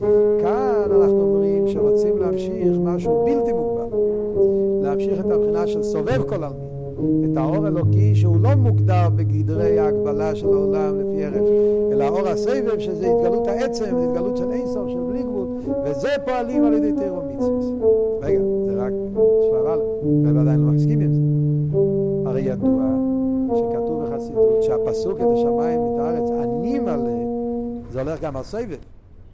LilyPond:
\new Staff \with { instrumentName = "tuba" } { \time 4/4 \tempo 4 = 69 gis4 g4 gis8 fis8 f8 ais8~ | ais8 gis8 g4 gis4 cis4 | dis4 gis,2 gis4 | g4 gis2 ais4 |
b2 cis'4 d'8 cis'8 | b8 a8 g4 a4 d4~ | d4 g4 c'4 ais4 | a4 ais2. | }